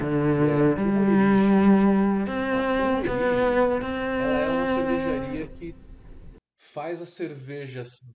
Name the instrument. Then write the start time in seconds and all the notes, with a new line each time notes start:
cello
0.00 D3
0.77 G3
2.27 C4
3.07 B3
3.81 C4